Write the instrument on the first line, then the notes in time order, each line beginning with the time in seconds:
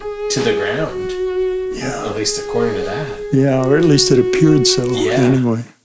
viola
0.00 G#4
0.88 F#4
1.80 G#4
3.59 F#4